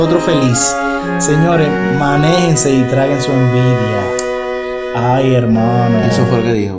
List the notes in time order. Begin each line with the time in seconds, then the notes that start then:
0.00 C4 D#4 G#4 D#5
0.48 C#4 F5
1.02 F3 G#5
1.26 C#3
1.50 F#3 A#4 F#5
2.01 A#3 F#4 C#5
2.51 B3 B4 D#5
5.53 F#3 A#4 C#5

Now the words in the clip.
otro feliz, señores, manéjense y traguen su envidia. Ay, hermano. Eso fue lo que dijo.